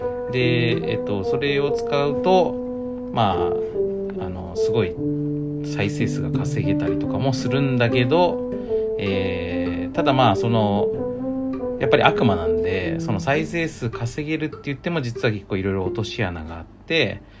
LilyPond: \new Staff \with { instrumentName = "tuba" } { \time 4/4 \tempo 4 = 145 b4 e4 b4 ais8 gis8 | ais4 b2. | a4 g4 fis4 a4 | d1 |
d'4 c'4 b4 c'4 | b4 a4 b4 c'4 | d'4 g4 a8 b8 c'4 | b8 a8 gis4 a4 e4 | }